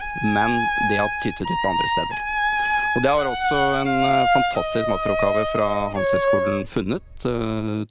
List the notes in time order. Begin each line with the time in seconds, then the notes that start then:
0.00 G#5
1.43 A#5
2.11 G#5
3.17 F#5
3.85 F5
4.55 D#5
5.95 C#5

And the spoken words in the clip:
Men det har tytet ut på andre steder. Og det har også en eh, fantastisk masteroppgave fra Handelshøyskolen funnet. Eh,